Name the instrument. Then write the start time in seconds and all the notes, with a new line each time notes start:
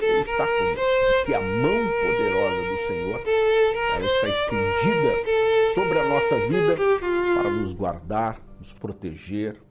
violin
0.00 A4
0.25 A#4
0.76 C5
1.24 A#4
3.25 A4
3.74 A#4
4.01 C5
4.25 D5
4.49 A#4
5.25 A4
5.75 A#4
6.51 G#4
6.77 G4
7.01 F4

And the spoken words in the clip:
ele está conosco, de que a mão poderosa do Senhor, ela está estendida sobre a nossa vida para nos guardar, nos proteger,